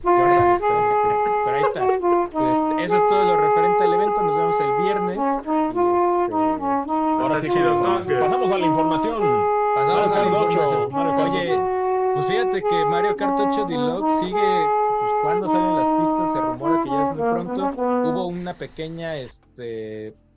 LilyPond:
\new Staff \with { instrumentName = "saxophone" } { \time 4/4 \tempo 4 = 105 f'4 gis'2 fis'8 f'8 | dis'4 gis'2.~ | gis'4 cis'8 dis'8 f'4 dis'8 cis'8 | dis'4 f'4 fis'4 dis'4 |
gis'2. cis'4 | fis'2 gis'4 cis'4 | b8 dis'8 gis'2 dis'4~ | dis'4 e'8 cis'8 ais8 b16 cis'16 b4 | }